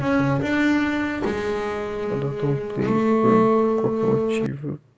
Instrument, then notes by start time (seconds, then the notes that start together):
double bass
0.00 C#4
0.41 D4
1.24 G#3
2.86 A3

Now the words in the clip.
no começo. E quando eu dou um play por qualquer motivo,